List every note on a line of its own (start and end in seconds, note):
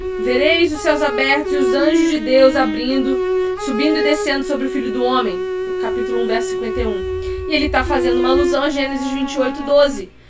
0.00 0.69 F#4
0.73 1.44 G#4
1.44 1.77 F#4
1.77 2.13 E4
2.16 2.87 D#4
2.90 3.56 F#4
3.56 4.27 G#4
4.27 7.84 F#4
7.85 8.56 F4
8.56 9.99 C#4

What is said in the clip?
Vereis os céus abertos e os anjos de Deus abrindo, subindo e descendo sobre o filho do homem. Capítulo 1, verso 51. E ele está fazendo uma alusão a Gênesis 28, 12,